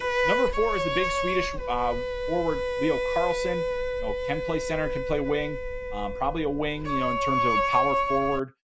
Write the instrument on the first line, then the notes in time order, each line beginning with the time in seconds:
viola
0.00 B4
0.52 C#5
1.58 B4
6.85 C#5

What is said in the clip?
Number four is the big Swedish uh, forward Leo Carlsson, You know, can play center, can play wing. Um, probably a wing. You know, in terms of power forward,